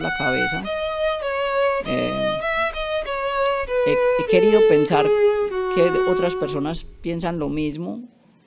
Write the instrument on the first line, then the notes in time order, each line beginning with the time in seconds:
violin
0.00 F#5
0.64 D#5
1.22 C#5
1.85 D#5
2.41 E5
2.73 D#5
3.05 C#5
3.67 B4
4.27 A4
4.90 G#4
5.50 F#4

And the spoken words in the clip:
la cabeza. Eh, he, querido pensar que otras personas piensan lo mismo